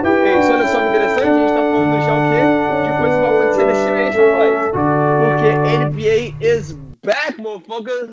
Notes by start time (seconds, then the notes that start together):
0.00 E4 G4 B4 G5
0.32 D4 F#4
0.61 C#4 E4 A4
1.20 D4 F#5
1.77 D3
2.39 D4
2.69 C#4
2.98 B3 B4
3.26 A3
3.54 G3 E5
4.13 A3 C#4 A4
4.72 D3 F#4 D5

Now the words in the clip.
é isso. Olha só que interessante, a gente tá falando já o quê? De coisas que vão acontecer nesse mês, rapaz. Porque NBA is back, motherfuckers.